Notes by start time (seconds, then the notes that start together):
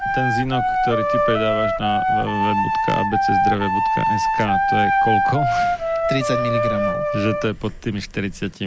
0.00 G5
0.49 F#5
0.90 D5
1.34 E5
1.79 F#5
2.25 A5
3.11 G5
3.59 A5
4.46 G5
5.33 F5
5.78 E5
6.19 D5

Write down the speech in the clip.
Ten zinok, ktorý ty predávaš na www.abczdravie.sk, to je koľko? 30 mg. Že to je pod tými 40.